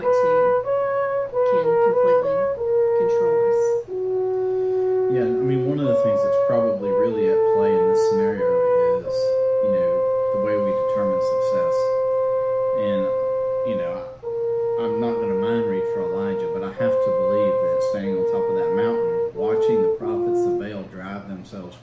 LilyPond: \new Staff \with { instrumentName = "horn" } { \time 4/4 \tempo 4 = 93 b'4 cis''4 b'8 ais'8 b'8 cis''8 | ais'2 fis'2~ | fis'4 cis''4. b'8 a'4~ | a'4 b'4 c''2~ |
c''1~ | c''2 ais'2~ | ais'2 c''2 | ais'2 a'4 f'4 | }